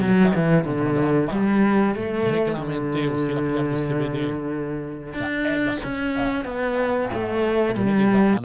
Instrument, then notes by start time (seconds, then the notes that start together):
cello
0.00 F#3
0.34 E3
0.64 D3
1.31 G3
1.95 A3
2.56 D3
5.13 D4
5.83 C#4
6.44 B3
7.13 A3
7.74 G3